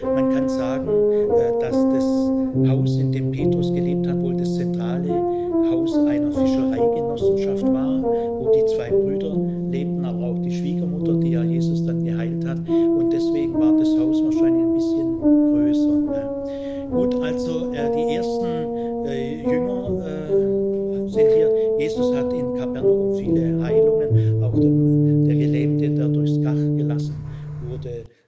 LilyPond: \new Staff \with { instrumentName = "tuba" } { \time 4/4 \tempo 4 = 71 c'4 gis8 ais8 c'4 c4 | f2 f'8 e'8 d'8 c'8 | ais8 g8 c'8 ais8 a8 g8 f4~ | f4 e2 e'4 |
dis'4 e'4 d'4 cis'4 | b4 ais2 b8 fis8 | g4 a4 b4 g8 e8 | a8 a,8 d2. | }